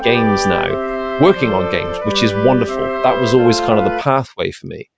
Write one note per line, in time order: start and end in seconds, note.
0.00 0.68 B3
0.00 1.37 G4
0.00 0.68 D5
0.00 0.67 G5
0.67 1.35 C4
0.67 1.99 C5
0.67 1.34 E5
1.34 2.01 F3
1.34 2.04 A4
1.34 2.68 D5
1.99 2.66 G3
1.99 3.34 G4
1.99 2.66 B4
2.66 2.99 C4
2.66 3.69 C5
2.66 3.34 E5
3.02 3.35 B3
3.34 4.02 A3
3.34 4.01 F4
3.34 4.02 F5
3.70 4.02 B4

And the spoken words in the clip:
games now, working on games, which is wonderful. That was always kind of the pathway for me.